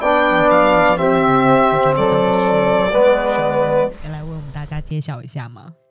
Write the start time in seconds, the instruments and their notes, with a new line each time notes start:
0.00 bassoon B3, trombone D4, flute D5, violin G5
0.50 violin F5
0.96 trombone C4, bassoon C4, flute G4, violin E5
1.95 bassoon F#3, flute A4, violin D5
2.92 bassoon G#3, trombone B3, flute B4